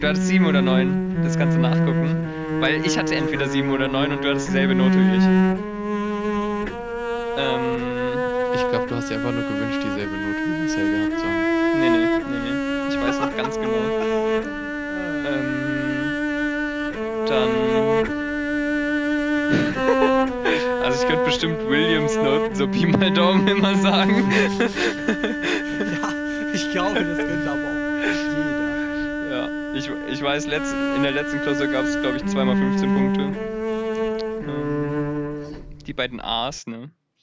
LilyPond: \new Staff \with { instrumentName = "cello" } { \time 4/4 \tempo 4 = 54 fis4 e4 dis4 cis4 | fis4 gis4 ais4 b4 | cis'4 dis'4 e'4 cis'4 | a4 d'2~ d'16 a8.~ |
a16 d'4. c'8 b4 a8.~ | a16 g2 d'4.~ d'16~ | d'2.~ d'8 cis'8 | d'4 g4 a4 d4 | }